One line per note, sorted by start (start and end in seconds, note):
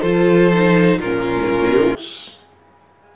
0.00 0.97 F3
0.00 0.52 F4
0.00 0.98 A4
0.00 0.99 C5
0.52 1.02 D#4
0.97 1.95 A#2
0.97 1.95 F4
0.97 1.95 A#4
1.03 1.95 C#4